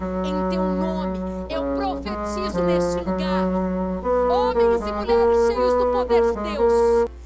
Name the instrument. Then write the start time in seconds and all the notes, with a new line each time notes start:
bassoon
0.00 F#3
1.49 C#3
2.04 G#3
2.52 F3
3.05 F#3
4.02 B3
4.53 A#3
4.79 G#3
5.06 A#3
5.53 B3
6.08 A#3
6.34 G#3
6.56 A#3